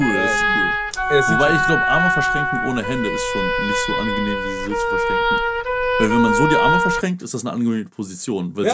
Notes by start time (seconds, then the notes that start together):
0.00 G#4
0.96 F#4
2.81 B4
4.70 A#4
5.64 B4
6.08 A#4